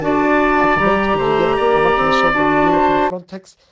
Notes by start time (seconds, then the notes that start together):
0.00 D4 F#4 D5 A5
0.77 G3 G4 A#5
1.17 A3 C5
1.56 A#3 D5
1.96 C4
2.33 D4 F#4 A5
2.72 C5